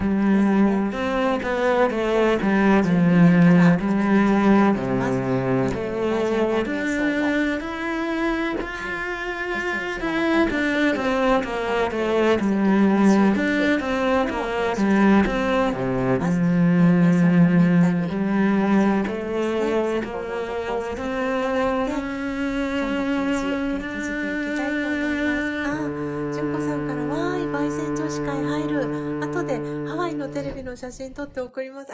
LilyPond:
\new Staff \with { instrumentName = "cello" } { \time 4/4 \tempo 4 = 63 g4 c'8 b8 a8 g8 f4 | g4 c4 a4 d'4 | e'4 f'4. e'8 d'8 c'8 | ais8 a8 g4 d'8 c'8 ais8 g8 |
c'8 c8 f2 g4 | a4 ais4 c'4 cis'4~ | cis'4 d'2 d4~ | d1 | }